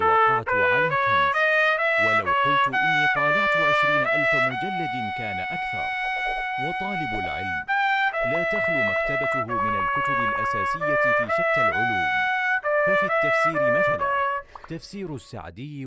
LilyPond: \new Staff \with { instrumentName = "trumpet" } { \time 4/4 \tempo 4 = 133 a'4 b'4 cis''4 dis''4 | e''4 cis''4 fis''4 d''4~ | d''4 e''4 fis''2~ | fis''1~ |
fis''4 g''4 e''2~ | e''4 cis''2. | d''4 e''4 fis''2 | d''4 e''4 d''4 cis''4 | }